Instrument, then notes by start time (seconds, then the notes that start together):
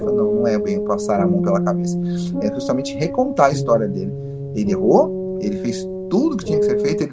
tuba
0.00 G#3
1.16 F3
2.33 C#4
3.51 C#3
4.65 F#3
6.45 G#3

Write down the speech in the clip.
Fala, não, não é bem passar a mão pela cabeça. É justamente recontar a história dele. Ele errou, ele fez tudo que tinha que ser feito, ele